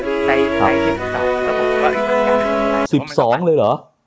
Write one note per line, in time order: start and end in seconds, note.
0.00 0.96 C#4
0.00 0.95 E4
0.00 0.51 G#4
0.00 0.95 C#5
0.51 0.97 A#4
0.97 1.45 B3
0.97 1.92 F#4
0.97 2.86 B4
0.97 1.93 D#5
1.45 1.92 A3
1.93 2.86 G#3
1.93 2.41 B3
1.93 2.86 E5
2.42 2.86 C#4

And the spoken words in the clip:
ไซส์ครับไซส์สิบสองแล้วผมรู้สึกว่าเอ้ยมันใหญ่เกินไปสิบสองเลยเหรอ